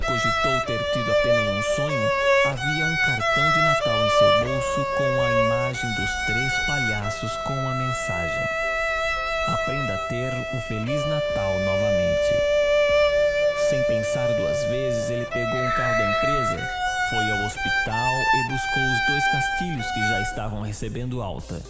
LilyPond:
\new Staff \with { instrumentName = "violin" } { \time 4/4 \tempo 4 = 94 e''4 d''2 cis''4 | fis''4 e''4 d''4 cis''4~ | cis''4 fis''2 e''4~ | e''1~ |
e''4 d''2.~ | d''1 | e''2 fis''4. g''8 | a''4 g''2 fis''4 | }